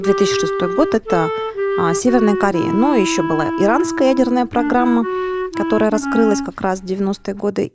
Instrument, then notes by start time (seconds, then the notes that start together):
clarinet
0.00 G4
1.05 A4
1.53 G4
2.02 F#4
2.50 E4
4.52 D4
4.75 E4
5.00 F#4
5.50 E4
5.88 D4
5.99 C#4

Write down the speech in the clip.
2006 год это э, Северная Корея. Ну, еще была иранская ядерная программа, которая раскрылась как раз в 90-е годы,